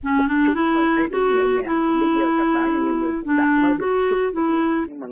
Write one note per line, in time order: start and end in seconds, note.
0.03 0.27 C#4
0.27 0.54 D4
0.54 1.08 E4
1.10 1.64 F#4
1.64 3.24 E4
3.24 3.78 D4
3.78 4.32 F#4
4.32 4.86 E4